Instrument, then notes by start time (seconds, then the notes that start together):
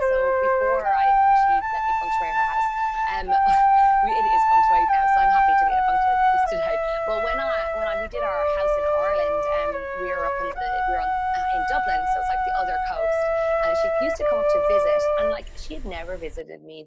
flute
0.00 C5
0.83 G5
1.60 A5
3.27 G5
4.07 A5
4.88 G5
5.69 F#5
6.46 E5
8.13 D5
9.72 C#5
10.54 F#5
12.94 E5
14.19 D5